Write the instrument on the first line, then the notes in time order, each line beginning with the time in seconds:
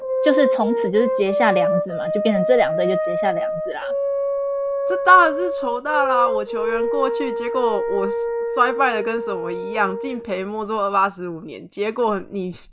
horn
0.00 C5
0.60 A#4
0.93 C5
1.25 D5
1.89 D#5
3.78 C#5
5.85 C5
6.46 A#4